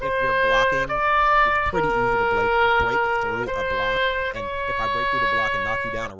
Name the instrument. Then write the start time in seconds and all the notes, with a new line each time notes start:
oboe
0.00 C5
0.88 D5
1.73 A#4
3.47 C5
4.34 C#5